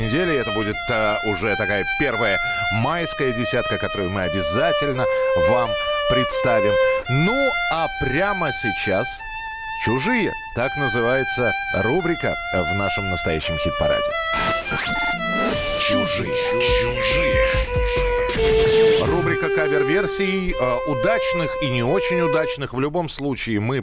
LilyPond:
\new Staff \with { instrumentName = "violin" } { \time 4/4 \tempo 4 = 85 dis''4 f''4 g''4 f''4 | dis''2 d''4 c''4 | d''4 c''4 f''4 g''4~ | g''4 a''2 g''4~ |
g''4 f''2 d''4 | e''8. g''16 f''8 e''8 d''4 b'4 | c''4 b'4 a'4 g'4~ | g'4 c''2 b'4 | }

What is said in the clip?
неделе. Это будет э, уже такая первая майская десятка, которую мы обязательно вам представим. Ну, а прямо сейчас «Чужие». Так называется рубрика в нашем настоящем хит-параде. Чужие. Чужие. Рубрика кавер-версий, э, удачных и не очень удачных. В любом случае мы